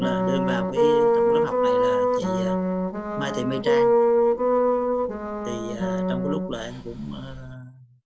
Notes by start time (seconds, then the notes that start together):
0.00 F#3
0.74 A#3
1.48 B3
2.21 F#3
2.91 G#3
3.63 A#3
4.36 B3
5.07 G#3
5.78 F#3